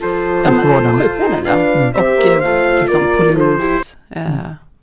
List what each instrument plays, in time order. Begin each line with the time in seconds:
0.00 bassoon F3, viola F4, horn A4, trumpet C5
0.96 bassoon F4
1.19 bassoon D#4
1.44 bassoon D4, horn B4, trumpet F5
1.93 bassoon C4, viola G4, horn C5, trumpet E5
2.16 bassoon A#3
2.40 bassoon A3, viola F4, trumpet F5
2.87 bassoon A#3, horn A#4, trumpet D5
3.33 bassoon F3, horn A4
3.40 trumpet C5
3.58 viola E4, horn G4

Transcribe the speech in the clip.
Ja, men Sjukvården. sjukvården ja. Mm. Och eh, liksom polis, eh, Mm.